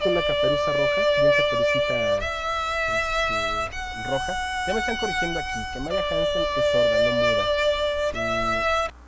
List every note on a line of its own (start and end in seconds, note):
0.00 2.20 D5
2.20 3.68 E5
3.72 5.90 F#5
5.90 8.12 D5
8.14 8.88 E5